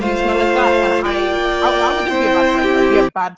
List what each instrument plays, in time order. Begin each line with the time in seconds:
0.00 cello A3, viola F4, violin C5 F5
1.03 cello A#3, violin D5 G5
2.08 cello C4, viola E4, violin C5
2.62 violin G4